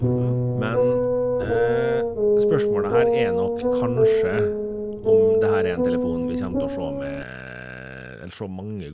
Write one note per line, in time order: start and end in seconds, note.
0.00 0.72 B2
0.72 1.45 B3
1.48 2.15 A#3
2.15 2.87 G#3
2.90 3.61 A#3
3.61 3.95 B3
3.95 4.31 A3
4.31 5.04 G#3
5.04 5.76 A3
5.76 6.48 B3
6.53 7.23 C#4